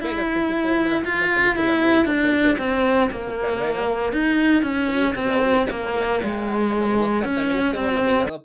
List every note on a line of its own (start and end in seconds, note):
0.00 1.03 E4
1.04 1.55 F4
1.55 2.05 E4
2.05 2.57 D4
2.58 3.10 C4
3.10 4.12 A#3
4.12 4.62 D#4
4.62 5.14 C#4
5.15 5.67 C4
5.69 6.21 A#3
6.23 7.24 G#3
7.24 7.74 C#4
7.74 8.26 C4